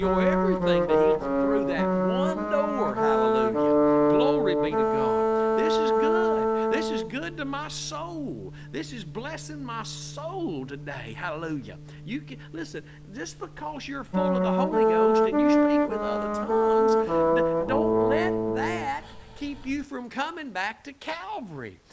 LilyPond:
\new Staff \with { instrumentName = "bassoon" } { \time 4/4 \tempo 4 = 102 fis4 f8 dis8 cis4 fis4 | gis4 a4 d2 | a1 | d1~ |
d1~ | d1 | fis4 a4 d'4 gis4 | a4 e4 a,2 | }